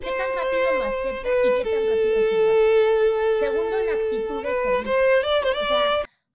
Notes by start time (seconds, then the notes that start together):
0.02 C5
1.23 B4
1.64 A4
4.44 B4
4.85 C5
5.23 D5
5.43 C5
5.53 D5